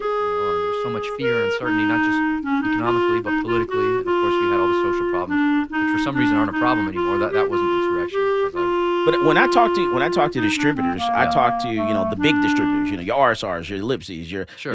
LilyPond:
\new Staff \with { instrumentName = "clarinet" } { \time 4/4 \tempo 4 = 148 gis'2. ais'4 | dis'2 cis'8 dis'8 f'4 | dis'8 f'8 fis'4 f'2~ | f'4 d'4 dis'4 d'4 |
dis'4 f'4 g'8 f'4. | g'4 f'2.~ | f'4. dis'8 d'8 c'8 ais4~ | ais4 a4 d'2 | }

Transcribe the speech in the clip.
You know, uh, there was so much fear and uncertainty, not just economically, but politically, and of course, we had all the social problems, which for some reason aren't a problem anymore. That that wasn't insurrection, as I've But when I talk to when I talk to distributors, I Yeah. talk to you know the big distributors, you know your RSRs, your Lipseys, your Sure.